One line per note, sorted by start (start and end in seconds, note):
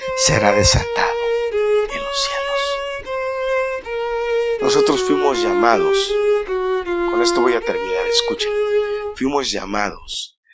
0.00 0.76 C5
0.77 1.51 A#4
1.51 1.88 G#4
1.88 3.02 C#5
3.05 3.81 C5
3.84 4.58 A#4
4.58 4.94 G#4
4.94 5.32 F#4
5.32 5.70 F4
5.71 6.08 G4
6.08 6.46 G#4
6.47 6.85 F#4
6.85 7.61 F4
7.61 8.37 A#4
8.39 9.14 G#4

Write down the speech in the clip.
será desatado en los cielos. Nosotros fuimos llamados, con esto voy a terminar, escuchen, fuimos llamados